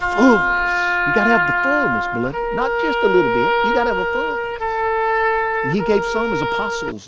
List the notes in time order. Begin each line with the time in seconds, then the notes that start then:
0.00 F4
2.32 A#4
4.59 A4
5.77 A#4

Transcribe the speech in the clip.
fullness. You got to have the fullness, beloved. Not just a little bit. You got to have a fullness. And he gave some as apostles